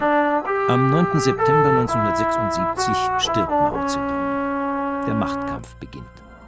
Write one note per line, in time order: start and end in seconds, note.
0.00 0.43 D4
0.45 1.37 G4
1.37 1.84 A4
1.87 2.77 E4
2.77 3.23 F#4
3.26 3.48 E4
3.48 3.72 D4
3.74 5.59 C#4